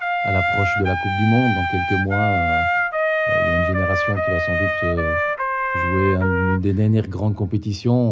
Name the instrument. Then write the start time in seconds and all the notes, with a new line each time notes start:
trumpet
0.00 F5
0.84 G5
2.09 F5
2.92 D#5
3.73 D5
4.15 D#5
4.96 D5
5.38 C5
6.20 A#4